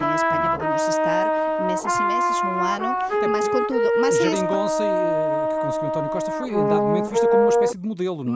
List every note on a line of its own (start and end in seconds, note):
0.00 0.59 E4
0.59 1.83 D#4
1.86 2.78 F4
2.79 3.10 F#4
3.10 3.71 G#4
3.71 4.32 A#4
4.32 6.48 D#4
6.49 7.10 G#3
7.10 7.72 A#3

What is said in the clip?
En España podemos estar meses e meses, um ano, Até mas contudo... Mas a geringonça eh, que conseguiu António Costa foi, em dado momento, vista como uma espécie de modelo, não é?